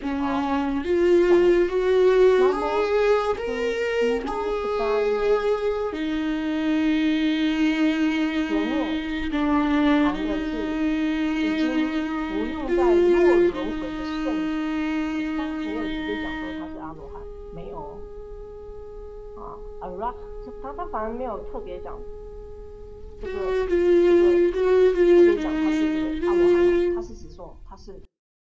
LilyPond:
\new Staff \with { instrumentName = "viola" } { \time 4/4 \tempo 4 = 71 cis'4 f'4 fis'4 gis'4 | ais'4 gis'2 dis'4~ | dis'2. d'4 | dis'2. f'4 |
dis'1 | gis'1~ | gis'2.~ gis'8 fis'8 | f'4 fis'8 f'8 dis'4 f'4 | }